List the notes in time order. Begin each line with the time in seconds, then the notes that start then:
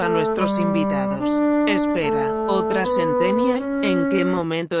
0.00 A3
0.36 G3
1.18 D4
2.01 A3
2.81 B3
3.57 C#4